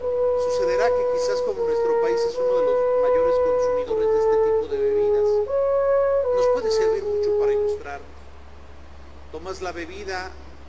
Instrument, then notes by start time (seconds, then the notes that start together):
horn
0.00 B4
1.56 A#4
2.34 B4
3.87 A4
4.69 G#4
5.46 C#5
6.23 B4
6.61 A4
7.01 G#4